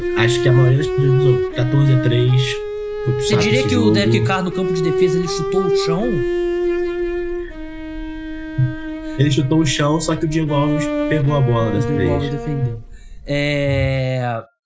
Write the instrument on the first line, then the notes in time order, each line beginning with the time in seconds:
viola
0.00 F4
0.75 F#4
1.52 D#4
2.28 G#4
4.51 F#4
5.24 G4
6.00 F4
7.48 D#4
10.47 D4
11.26 A#3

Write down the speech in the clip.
acho que a maioria das pessoas pensou 14 a 3 Você diria que jogo. o Derek Carr no campo de defesa ele chutou o chão? Ele chutou o chão, só que o Diego Alves pegou a bola dessa vez. O Diego Alves defendeu. É...